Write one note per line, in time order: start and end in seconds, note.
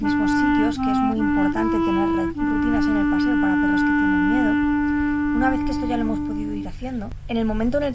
0.00 0.74 D4
0.74 1.13 C4
1.15 1.53 D4
1.53 2.31 E4
2.34 6.69 D4